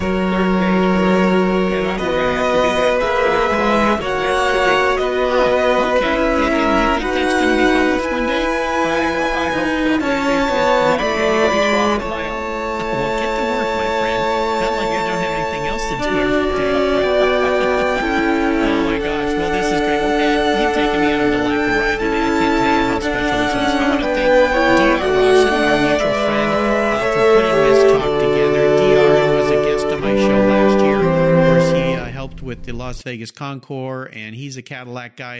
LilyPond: <<
  \new Staff \with { instrumentName = "violin" } { \time 4/4 \tempo 4 = 60 cis''2 dis''4 e''4 | fis''4 dis''4 e''4 fis''4 | gis''2 a''4 b''4 | a''1~ |
a''4 g''2 fis''4~ | fis''4. g''8 a''4 fis''4 | g''4 fis''4 e''2 | d''2 b'4 c''4 | }
  \new Staff \with { instrumentName = "violin" } { \time 4/4 ais'2 b'2 | cis''4 b'4. ais'8 b'4~ | b'2 cis''4 d''4 | cis''1 |
d''2 a'2~ | a'1 | b'8 cis''8 d''2 cis''4 | a'2 g'2 | }
  \new Staff \with { instrumentName = "viola" } { \time 4/4 fis'2. gis'4 | fis'2 e'4 fis'4 | e'1~ | e'1 |
fis'2 e'4 d'4~ | d'2 e'4 d'4~ | d'8 e'8 fis'8 d'8 b'4 a'8 g'8 | fis'2 d'4 c'4 | }
  \new Staff \with { instrumentName = "cello" } { \time 4/4 fis2 b4 ais8 gis8 | ais4 b4 cis'4 dis'4 | e'4. dis'8 cis'8 b8 a8 gis8 | a1 |
d'8 cis'8 b4 cis'4 d'4~ | d'2 cis'4 d'8 cis'8 | b4 a4 gis4 a4 | d2 g4 e4 | }
>>